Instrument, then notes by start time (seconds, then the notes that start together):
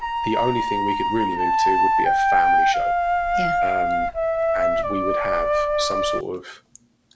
flute
0.00 A#5
1.38 A5
2.04 G5
2.73 F5
4.13 E5
4.82 D5